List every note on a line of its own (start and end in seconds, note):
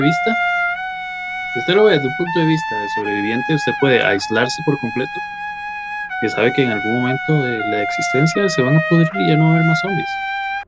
0.00 0.75 F5
0.75 2.26 F#5
2.26 3.02 A5
3.03 3.79 G#5
3.79 4.17 F#5
4.20 6.09 G#5
6.09 7.58 F#5
7.58 8.34 F5
8.34 9.10 D#5
9.13 9.86 F5
9.86 10.62 G5